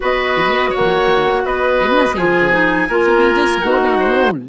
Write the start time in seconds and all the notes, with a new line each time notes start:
0.00 B3 F#4 B4 D#5
0.70 C#5 F#5
0.76 A#3
1.44 B3 B4 D#5
2.16 F3 F4 G#4 G#5
2.50 D#4
2.88 A#3 F4 A#4
3.61 D#4 F#4 F#5
3.99 C5